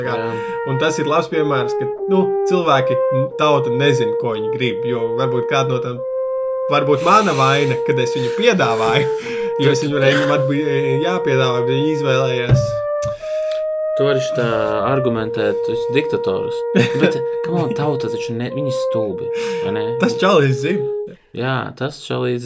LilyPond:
\new Staff \with { instrumentName = "horn" } { \time 4/4 \tempo 4 = 91 ais'2 gis'4 g'4 | c''4 ais'4. a'8 ais'4~ | ais'4 c''2 ais'4~ | ais'4 a'4 ais'4 c''4 |
ais'2. d''4 | dis''2 d''4 ais'4~ | ais'1 | c''4 ais'2 gis'4 | }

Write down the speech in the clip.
kā, un tas ir labs piemērs, ka nu, cilvēki tauta nezina, ko viņi grib. Jo varbūt kāda no tām varbūt mana vaina, kad es viņu piedāvāju. Jo es viņu reizi man bija jāpiedāvā, bet viņi izvēlējās. Tu vari tā argumentēt, tas ir diktators. Bet, kā man tauta taču ne, viņi stulbi, vai ne? Tas čalīs zina. Jā, tas čalīs